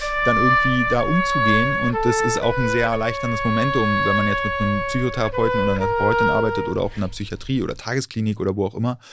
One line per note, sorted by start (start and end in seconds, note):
0.00 0.97 D5
0.97 1.93 C#5
1.93 2.41 A4
2.41 2.89 B4
2.91 5.32 C#5
5.32 5.79 B4
5.79 6.76 A#4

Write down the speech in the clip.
dann irgendwie da umzugehen. Und das ist auch ein sehr erleichterndes Momentum, wenn man jetzt mit einem Psychotherapeuten oder einer Therapeutin arbeitet oder auch in der Psychiatrie oder Tagesklinik oder wo auch immer.